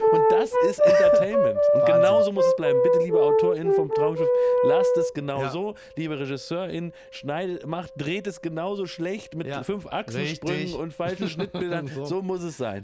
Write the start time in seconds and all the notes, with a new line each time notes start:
0.00 A4
0.51 B4
0.78 D5
1.30 C#5
1.54 D5
2.35 C5
2.62 B4
3.08 A4
3.63 G4
3.89 A4
4.15 B4
5.15 C5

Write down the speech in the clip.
Und das ist Entertainment. Und Wahnsinn. genauso muss es bleiben. Bitte, liebe AutorInnen vom Traumschiff, lasst es genau Ja. so. Liebe RegisseurInnen, schneidet, macht, dreht es genauso schlecht mit Ja. fünf Achsensprüngen Richtig. und falschen Schnittbildern. So. so. muss es sein.